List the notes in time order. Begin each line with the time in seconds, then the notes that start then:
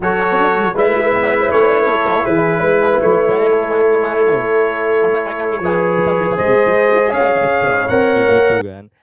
0.00 F#3 F#4 A4 C#5
0.73 G#3 E4 B4 E5
1.51 A3 C#5
1.85 A4
2.24 E3 G#4 B4
2.59 G#3 B4
3.00 A3 C#5
3.39 A4
5.59 F3 G#4 B4
6.35 G#3 C5 D#5
7.10 C#4 C#5 F5
7.88 C4 A#4 F#5
8.27 A#3